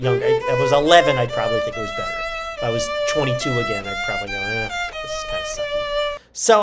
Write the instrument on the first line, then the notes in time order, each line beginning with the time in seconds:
violin
0.03 G4
0.21 A4
0.40 B4
0.85 C5
1.28 D5
1.72 E5
2.57 D5
3.40 E5
3.83 F5
4.27 G5
4.69 F5
4.92 D#5
5.56 D5